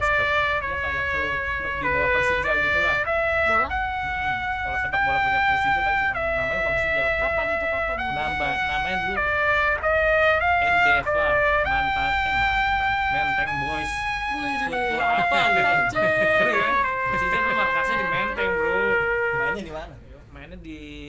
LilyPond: \new Staff \with { instrumentName = "trumpet" } { \time 4/4 \tempo 4 = 98 d''4 cis''2 b'4 | d''4 e''4 fis''2 | g''2 e''2~ | e''4 fis''2 d''4 |
dis''4 f''4 d''4 g''4~ | g''2 gis''2 | fis''8 f''4. dis''4 cis''8 c''8~ | c''2 ais'2 | }